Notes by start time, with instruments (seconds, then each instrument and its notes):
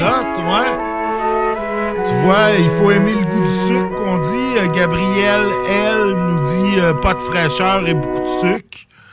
0.00 cello C#4, horn E4, flute G#4 C#5
0.43 cello B3
0.78 cello A3, flute A4
1.17 horn F#4, flute D#5
1.54 cello G#3, horn G#4, flute B4 E5
1.96 cello F#3, flute F#5
2.32 cello E3, flute C#5
3.10 cello F#3, horn F#4, flute A#4
3.90 cello B2, flute B4 D#5
7.79 horn D#4, flute F#4 B4